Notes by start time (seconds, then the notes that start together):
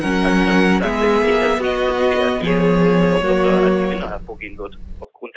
0.00 F#3 C#4 A#4 F#5
0.82 G#3 B3 G#4 E5
1.21 A#3
1.57 B3 F#4 D#5
2.41 F3 G#4 C#5
3.22 F#3 A#3 F#4